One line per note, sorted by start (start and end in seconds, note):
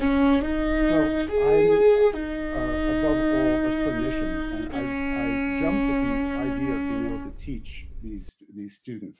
0.00 0.42 C#4
0.42 1.27 D#4
1.28 2.13 G#4
2.13 4.70 D#4
4.71 7.28 C#4